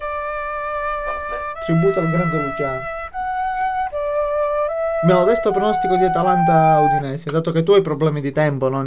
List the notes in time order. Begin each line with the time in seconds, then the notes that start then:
0.00 D5
1.54 E5
3.11 F#5
3.91 D5
4.68 E5
5.47 F#5
6.23 G5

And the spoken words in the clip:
Vabbè. Tributo al grande Luciano. Me lo desto pronostico di Atalanta Udinese, dato che tu hai problemi di tempo, non